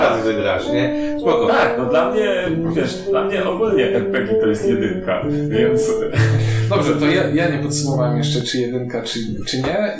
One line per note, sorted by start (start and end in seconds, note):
0.00 0.60 C#4
0.64 1.22 D4
1.22 1.83 A#3
1.83 2.44 B3
2.45 2.74 E3
2.74 3.05 F#3
3.05 3.36 G3
3.36 3.66 F#3
3.67 4.27 G3
4.27 4.57 A3
4.61 4.88 G3
4.88 5.18 F#3
5.22 5.51 D3
5.51 6.13 A3
6.15 6.74 A2
6.74 8.41 D3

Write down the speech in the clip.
razy, że grasz, nie? Spoko. Tak, no dla mnie, wiesz, dla mnie ogólnie RPG to jest jedynka, więc... Dobrze, to ja, ja nie podsumowałem jeszcze, czy jedynka, czy, czy nie.